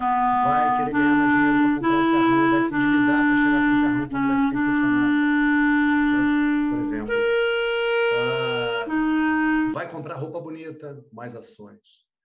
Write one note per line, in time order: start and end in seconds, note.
0.00 0.90 B3
0.90 1.80 D4
1.80 2.70 E4
2.70 4.06 D4
4.10 4.52 C#4
4.52 7.02 D4
7.07 8.86 A#4
8.86 9.74 D#4